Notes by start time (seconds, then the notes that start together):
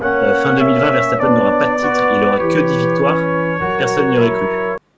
0.00 A#3 C#4 C#5 F#5
0.59 E5
1.19 B3 D4 D5
1.80 F#4 B4
2.38 E3 G4 C#5
3.02 C#4
3.59 F#3 F#4 A#4
4.18 E4